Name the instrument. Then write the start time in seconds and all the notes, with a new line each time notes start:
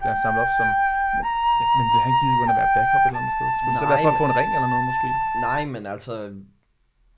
flute
0.00 G5
1.22 A#5
2.47 G5
3.13 A5